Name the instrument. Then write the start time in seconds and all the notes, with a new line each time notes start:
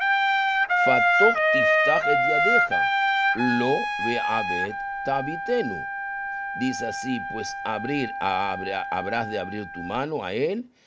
trumpet
0.00 G5
0.69 F5
1.35 D#5
2.02 F5
2.70 G5
3.37 G#5
4.67 G5